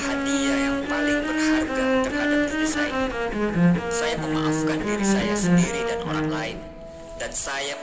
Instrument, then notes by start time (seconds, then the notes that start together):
cello
0.00 C#4
0.86 D4
1.23 D#4
1.68 C4
2.10 D4
2.50 D#4
2.73 D4
2.90 C4
3.10 A#3
3.33 G#3
3.54 F3
3.77 A#3
4.17 D#3
4.82 G#3
4.99 G3
5.22 G#3
5.42 F3
5.65 A#3
6.05 D#3